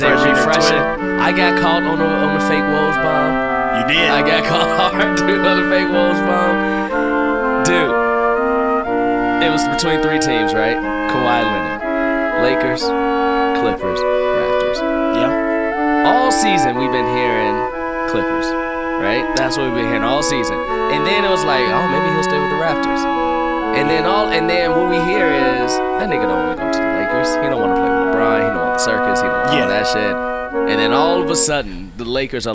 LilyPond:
<<
  \new Staff \with { instrumentName = "flute" } { \time 4/4 \tempo 4 = 61 d''4 a'4 b'4 e''4 | d''2 ais'4 c''4 | d''8 dis''8 f''4 g''4 gis''4 | e''4 fis''4 d''4 e''4 |
fis''8 g''8 a''4 gis''2~ | gis''4 a''2 gis''4 | fis''2. e''4 | fis''8 e''8 dis''2 cis''4 | }
  \new Staff \with { instrumentName = "oboe" } { \time 4/4 fis'8 g'8 a'4 g'2 | fis'8 g'8 a'4 g'4 f'4~ | f'4 ais'2 c''4 | gis'4 cis''4 b'4. a'8~ |
a'4 b'2. | cis''1~ | cis''4 b'4. ais'8 gis'4 | fis'1 | }
  \new Staff \with { instrumentName = "clarinet" } { \time 4/4 a4 d'2 c'8 b8 | a4 d'4. dis'8 d'8 c'8 | ais8 c'8 d'4 dis'2 | e'8 dis'8 cis'4 fis'4 e'4 |
d'8 e'8 fis'4 e'2~ | e'4 fis'2 e'4~ | e'4 dis'8 e'8 fis'8 dis'8 e'8 dis'8 | cis'4 b2 cis'4 | }
  \new Staff \with { instrumentName = "bassoon" } { \time 4/4 d8 e8 fis4 g4 c4 | d8 e8 fis4 g4 a4 | ais4 ais,4 dis4 gis4 | cis'8 b8 ais4 b4 cis'4 |
d'4 dis'4 e'4. dis'8 | cis'8 b8 a8 gis8 fis4 cis'8 b8 | a4 b8 cis'8 dis'8 b8 cis'8 b8 | ais4 b2 ais4 | }
>>